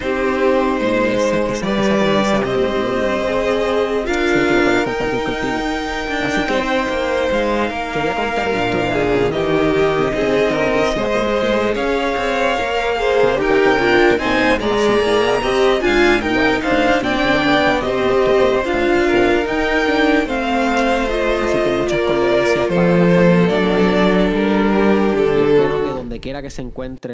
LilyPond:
<<
  \new Staff \with { instrumentName = "violin" } { \time 4/4 \tempo 4 = 74 c''2 d''4 dis''4~ | dis''4 f''4 g''2~ | g''4 f''2~ f''8 dis''8~ | dis''2~ dis''8 f''4.~ |
f''8 g''4 gis''8 ais''4. gis''8 | g''8 f''8 g''4 dis''4 f''4 | g''4 f''4 dis''4 d''4 | c''4 d''4 ais'4 a'4 | }
  \new Staff \with { instrumentName = "violin" } { \time 4/4 g'4 c''4 b'4 c''4~ | c''4 ais'2. | c''4. ais'4. gis'8 g'8~ | g'8 gis'8 ais'8 c''4 cis''4. |
c''8 ais'4 c''8 d''4 dis''8 f''8 | ais'8 c''8 d''4 c''4. ais'8~ | ais'4 c''2 ais'4 | a'2~ a'8 g'4 fis'8 | }
  \new Staff \with { instrumentName = "viola" } { \time 4/4 dis'2 g'2 | gis'4 f'4 dis'2~ | dis'2~ dis'8 d'4 dis'8~ | dis'4. gis'2 ais'8 |
gis'8 g'8 f'8 dis'8 gis'4 g'8 f'8 | dis'4 d'4 g'4 f'4 | dis'8 d'8 c'4 f'2~ | f'4 d'2. | }
  \new Staff \with { instrumentName = "cello" } { \time 4/4 c'4 gis4 g4 c'4~ | c'4 d'4 dis'4. d'8 | c'8 ais8 gis8 ais4 ais,4 dis8~ | dis8 c'4 gis4 cis'8 c'8 ais8~ |
ais8 dis'8 d'8 c'8 gis8 ais8 c'8 d'8 | dis'8 d'8 c'8 b8 c'4 d'4 | dis'4 a2 ais4 | f4 fis4 g4 d4 | }
>>